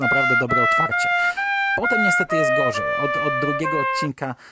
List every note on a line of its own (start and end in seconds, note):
0.01 0.46 F5
0.48 0.90 E5
0.90 1.35 F5
1.36 1.81 G5
1.82 2.28 F5
2.29 2.73 D#5
2.73 3.63 D5
3.63 4.08 C5